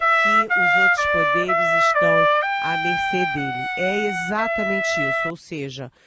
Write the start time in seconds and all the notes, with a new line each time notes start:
0.00 E5
0.49 F5
0.97 D5
1.47 E5
1.94 D5
2.41 G5
3.37 F#5
4.37 E5